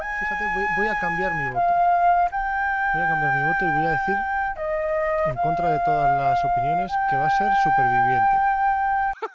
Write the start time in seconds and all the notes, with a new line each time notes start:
0.00 G#5
1.53 F5
2.31 G5
4.56 D#5
5.34 F5
6.86 G5